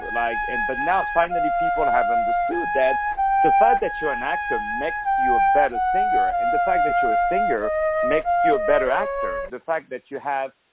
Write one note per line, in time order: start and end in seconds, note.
0.00 1.26 G#5
1.29 2.50 F5
2.50 3.13 G#5
3.16 3.79 G5
3.80 5.04 G#5
5.04 5.68 G5
5.71 6.31 F#5
6.31 7.57 F5
7.58 8.21 D#5
8.24 8.52 F5
8.52 8.84 D#5
8.84 9.47 C#5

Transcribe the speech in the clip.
Like, and but now finally people have understood that the fact that you're an actor makes you a better singer, and the fact that you're a singer makes you a better actor. The fact that you have,